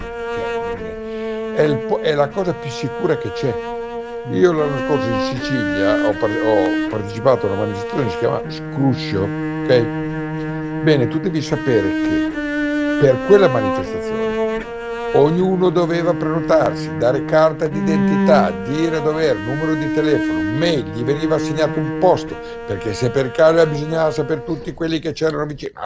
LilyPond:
\new Staff \with { instrumentName = "cello" } { \time 4/4 \tempo 4 = 78 ais4 a2 ais4~ | ais2 c'4 d'4 | dis'4 ais2 dis4~ | dis2. dis'4 |
d'4 c'4 a4 ais4 | dis2. g4 | ais4 dis'2 dis4~ | dis4 ais2. | }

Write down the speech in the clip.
Cioè, è, il, è la cosa più sicura che c'è io l'anno scorso in Sicilia ho, ho partecipato a una manifestazione che si chiama Scruscio, ok? Bene, tu devi sapere che per quella manifestazione ognuno doveva prenotarsi, dare carta d'identità, dire dove era, numero di telefono, mail, gli veniva assegnato un posto, perché se per caso bisognava sapere tutti quelli che c'erano vicino, una